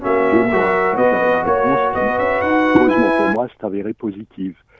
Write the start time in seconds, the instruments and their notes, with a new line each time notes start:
0.00 tuba A#3, trombone C#4, horn F#4, trumpet E5
0.51 tuba F#3, trombone F#4, horn A#4
0.95 tuba B3, horn B4, trumpet D#5
1.44 tuba A#3, horn C#5, trumpet C#5
1.93 tuba B3, horn B4, trumpet D#5
2.18 tuba C#4, trumpet E5
2.41 tuba D#4, trumpet F#5
2.87 trombone E4, tuba E4, trumpet G#5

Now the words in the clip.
deux mois après, j'avais la réponse qui, heureusement pour moi, s'est avérée positive.